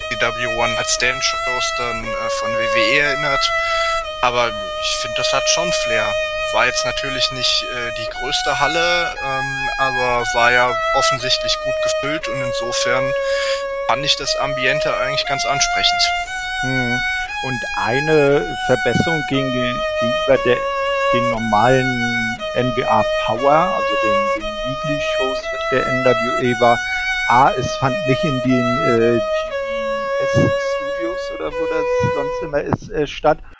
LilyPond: \new Staff \with { instrumentName = "violin" } { \time 4/4 \tempo 4 = 59 dis''4 e''4 cis''4 e''4 | dis''1 | fis''4 gis''4 fis''8 e''8 dis''4 | cis''2 dis''4 f''4 |
fis''4 gis''4 fis''4 dis''4 | cis''4 fis''4 dis''4 cis''4 | dis''4 e''4 fis''4 dis''4 | e''8 dis''8 cis''2 b'4 | }